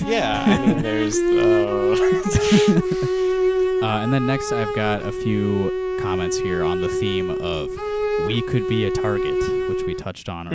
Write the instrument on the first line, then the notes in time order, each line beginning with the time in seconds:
viola
0.01 C#4
0.83 D#4
1.11 F4
1.67 F#4
2.23 G#4
2.78 F#4
3.87 G#4
5.00 F#4
7.77 G#4
8.35 F#4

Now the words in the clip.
Yeah, I mean, there's uh, Uh, and then next, I've got a few comments here on the theme of we could be a target, which we touched on Hmm.